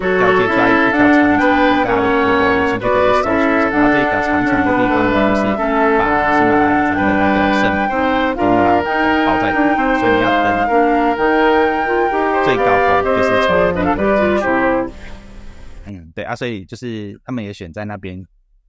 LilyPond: <<
  \new Staff \with { instrumentName = "flute" } { \time 4/4 \tempo 4 = 129 cis''4 e''4 fis''4 g''4 | fis''2 d''4 e''4 | fis''2. e''4~ | e''4 fis''2 g''4~ |
g''2 f''4 g''4~ | g''2 f''2 | g''2. f''4 | dis''4 d''8 dis''16 f''16 d''4 c''4 | }
  \new Staff \with { instrumentName = "oboe" } { \time 4/4 a'2. b'4 | cis''2 b'4 a'4~ | a'2 b'2 | a'2. b'4~ |
b'4 c''4 ais'2~ | ais'4 c''2 ais'4~ | ais'2~ ais'8 c''8 d''4 | c''4. b'16 a'16 b'4 g'4 | }
  \new Staff \with { instrumentName = "clarinet" } { \time 4/4 fis'4 e'4 d'2 | cis'2 fis'4 e'4 | d'1 | cis'4 d'2.~ |
d'4 dis'4 f'4 dis'4~ | dis'2. d'4 | dis'4. f'8 g'2~ | g'4 gis'8 d'8 g'8 f'8 e'4 | }
  \new Staff \with { instrumentName = "bassoon" } { \time 4/4 fis4 cis'4 d'4 b4 | ais2 b4 cis'4 | d'4. cis'8 b8 a8 g4 | a4 d2 g4~ |
g4 c'4 d'4 dis'4~ | dis'8 d'8 c'8 ais8 gis4 ais4 | dis2 dis'4 b4 | c'4 f4 g4 c4 | }
>>